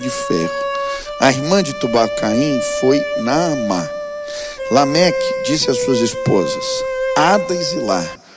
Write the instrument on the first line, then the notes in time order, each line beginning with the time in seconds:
violin
0.00 C#5
1.04 D5
4.57 C5
5.61 B4
6.12 C5